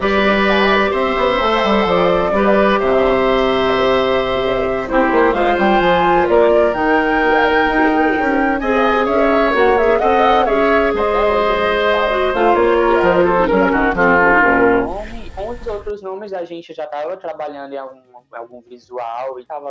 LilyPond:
<<
  \new Staff \with { instrumentName = "flute" } { \time 4/4 \tempo 4 = 129 d''2 e''2 | d''2 e''2~ | e''2~ e''8 c''4 f''8 | g''8 gis''4 d''4 g''4.~ |
g''2~ g''8 gis''4 e''8~ | e''8 fis''8 e''8 fis''4 e''4 dis''8~ | dis''2~ dis''8 f''8 cis''4 | c''4 ais'4 a'4 ais'4 | }
  \new Staff \with { instrumentName = "oboe" } { \time 4/4 b'2 c''2~ | c''4 b'4 c''2~ | c''2~ c''8 g'4 c''8~ | c''4. ais'2~ ais'8~ |
ais'2~ ais'8 dis''4 cis''8~ | cis''4. dis''4 cis''4 c''8~ | c''2.~ c''8 ais'8~ | ais'8 a'8 ais'8 fis'8 f'2 | }
  \new Staff \with { instrumentName = "clarinet" } { \time 4/4 g'2. a'4~ | a'4 g'2.~ | g'2~ g'8 e'4 f'8~ | f'2~ f'8 dis'4.~ |
dis'2~ dis'8 gis'4.~ | gis'8 fis'8 gis'8 a'4 gis'4.~ | gis'2 fis'8 f'4.~ | f'8. dis'16 cis'4 c'8 cis'16 dis'16 cis'4 | }
  \new Staff \with { instrumentName = "bassoon" } { \time 4/4 g2 c'8 b8 a8 g8 | f4 g4 c2~ | c2~ c8 c'8 ais8 gis8 | g8 f4 ais4 dis4.~ |
dis8 dis'4 cis'4 c'4 cis'8~ | cis'8 ais4 c'4 cis'4 gis8~ | gis2~ gis8 a8 ais4 | f4 fis8 dis8 f4 ais,4 | }
>>